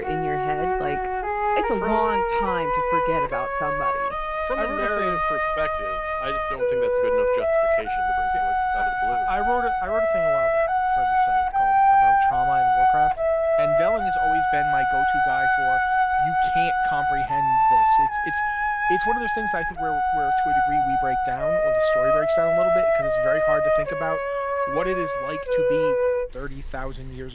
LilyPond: \new Staff \with { instrumentName = "flute" } { \time 4/4 \tempo 4 = 73 fis'4. gis'8 ais'4 b'4 | cis''4 dis''2. | b'4 e''8 fis''2~ fis''8 | e''4 fis''4 g''4 fis''4 |
e''4 fis''2.~ | fis''4 a''4 gis''2 | fis''2 dis''4 e''4 | dis''4 cis''2 b'4 | }